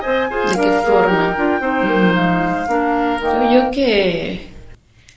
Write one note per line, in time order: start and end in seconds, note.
0.00 0.30 C4
0.00 0.29 C5
0.00 0.27 D#5
0.00 0.54 G#5
0.30 0.57 F4
0.30 0.54 G#4
0.30 0.56 C5
0.54 0.83 D4
0.54 0.81 A#4
0.54 1.61 A#4
0.54 1.06 F5
0.83 1.10 A#3
0.83 1.07 G#4
1.06 1.36 D#4
1.06 1.33 G4
1.06 2.12 G5
1.36 1.60 D4
1.36 1.60 F4
1.60 1.86 C4
1.60 2.66 D#4
1.60 2.67 C5
1.87 2.13 A#3
2.14 2.67 G#3
2.14 3.20 F5
2.67 3.20 A#3
2.67 3.20 D4
2.67 3.75 A#4
3.20 3.74 D#3
3.20 3.74 A#3
3.20 3.75 G5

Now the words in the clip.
¿De qué forma? Mm, creo yo que,